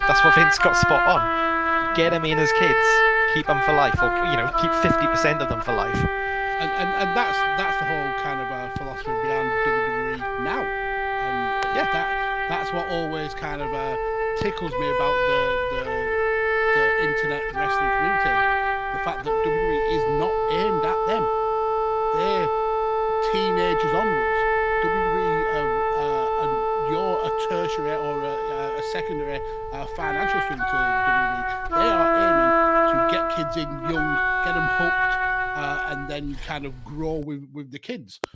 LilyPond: \new Staff \with { instrumentName = "oboe" } { \time 4/4 \tempo 4 = 53 g'8 f'8 e'4 a'4 g'8 f'8 | e'4 g'2. | a'4 g'2. | a'4 b'4 a'4. g'8~ |
g'4 a'2.~ | a'1~ | a'2~ a'8 g'8 fis'4 | e'2 fis'2 | }